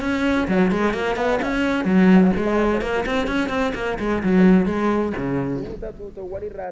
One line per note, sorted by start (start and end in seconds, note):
0.00 0.47 C#4
0.47 0.71 F#3
0.71 0.93 G#3
0.93 1.15 A#3
1.15 1.39 B3
1.41 1.84 C#4
1.84 2.31 F#3
2.36 2.81 G#3
2.81 3.04 A#3
3.06 3.27 C4
3.27 3.49 C#4
3.49 3.72 C4
3.74 3.98 A#3
3.99 4.22 G#3
4.23 4.65 F#3
4.65 5.12 G#3
5.17 5.64 C#3